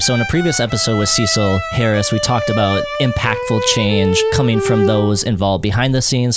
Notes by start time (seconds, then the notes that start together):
0.00 G5
0.33 F#5
0.69 E5
1.94 D5
3.23 B4
3.89 A4
4.51 G4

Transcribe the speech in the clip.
So, in a previous episode with Cecil Harris, we talked about impactful change coming from those involved behind the scenes.